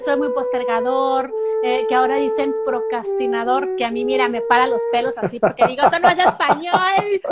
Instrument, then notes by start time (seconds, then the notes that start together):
horn
0.00 B4
1.29 A4
3.02 G4
3.42 F#4
3.90 G#4
4.32 A#4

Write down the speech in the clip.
soy muy postergador, eh, que ahora dicen procrastinador, que a mí, mira, me para los pelos así, porque digo, eso no es español,